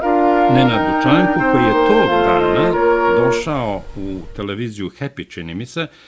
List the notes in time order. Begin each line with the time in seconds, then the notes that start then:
0.00 D4 F4 A#4 F5
0.70 D#4 G5
1.03 D4
1.38 C4 C5
1.72 A#3
2.06 A3 F4 F5
2.38 D#5
2.72 A#3 A#4 C#5